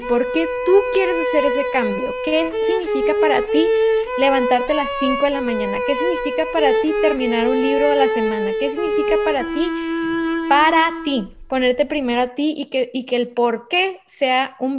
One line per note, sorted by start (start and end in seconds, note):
0.00 2.50 B4
2.51 2.82 A4
2.85 3.47 G#4
3.47 4.06 A4
4.06 4.68 B4
4.68 5.30 C#5
5.31 6.55 B4
6.55 6.86 A4
6.87 7.18 G#4
7.19 8.75 A4
8.75 9.37 G#4
9.38 11.26 E4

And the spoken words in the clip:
¿Por qué tú quieres hacer ese cambio? ¿Qué significa para ti? Levantarte a las 5 de la mañana? ¿Qué significa para ti terminar un libro a la semana? ¿Qué significa para ti? Para ti, ponerte primero a ti y que, y que el por qué sea un